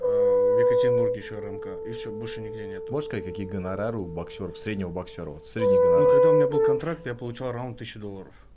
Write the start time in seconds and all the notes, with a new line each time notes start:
0.00 B4
1.20 A4
5.57 B4
6.51 A4